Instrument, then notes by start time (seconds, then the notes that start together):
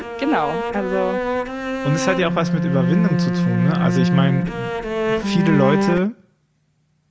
cello
0.00 A#3
0.74 B3
1.46 C4
2.21 F3
4.48 A#3
4.83 A3
5.22 G3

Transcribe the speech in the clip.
genau, also. Und es hat ja auch was mit Überwindung zu tun, ne? Also ich meine, viele Leute